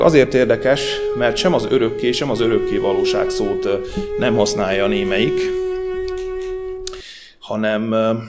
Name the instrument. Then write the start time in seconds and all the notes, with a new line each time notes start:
viola
0.01 G#4
2.33 F#4
3.91 G#4
4.68 F#4